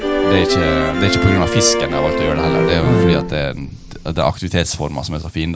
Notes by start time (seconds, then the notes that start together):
0.00 B3 D4 G4 D5
0.48 C4 E5
0.92 A3 F4 F5
1.40 A#3 D5
1.87 A3 C4 C5
2.33 E3 G4 A#4
2.80 F3 F4 A4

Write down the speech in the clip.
det er ikke, det er ikke pga. fisken jeg har valgt å gjøre det heller. Det er jo Nei. fordi at det, det er aktivitetsformer som er så fine.